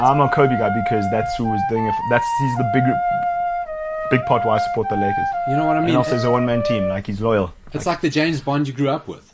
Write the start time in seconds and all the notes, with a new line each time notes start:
0.00 F5
1.43 G5
1.74 A5
1.99 A#5
2.55 F5
3.66 D#5
4.22 F5
4.82 G5
5.32 F5
5.90 D#5
6.45 D5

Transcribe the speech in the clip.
I'm a Kobe guy because that's who was doing it. That's he's the big, big part why I support the Lakers. You know what I mean? And also, he's a one man team. Like he's loyal. it's like the James Bond you grew up with.